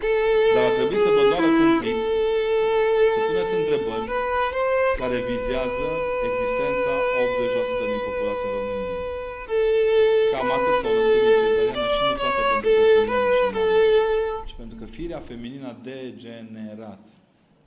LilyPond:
\new Staff \with { instrumentName = "violin" } { \time 4/4 \tempo 4 = 133 a'2 gis'4 e'4 | a'1~ | a'4 b'4 c''4 b'4~ | b'1~ |
b'1~ | b'4 a'2 b'4 | a'2 d''4 cis''4 | a'4 b'4 a'2 | }